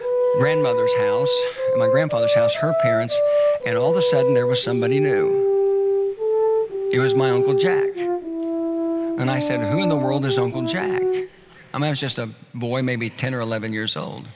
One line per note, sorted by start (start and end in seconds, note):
0.00 1.54 B4
1.56 2.07 C5
2.08 2.54 D5
2.54 3.05 E5
3.08 3.60 D5
3.60 4.63 B4
4.63 6.17 G4
6.17 6.68 A4
6.70 7.95 G4
7.95 8.20 F4
8.21 9.23 E4
9.23 10.24 D4
10.24 10.50 G4
10.52 10.77 E4
10.77 11.28 F#4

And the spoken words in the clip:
grandmother's house and my grandfather's house, her parents, and all of a sudden there was somebody new. It was my Uncle Jack. And I said, Who in the world is Uncle Jack? I mean, I was just a boy, maybe 10 or 11 years old.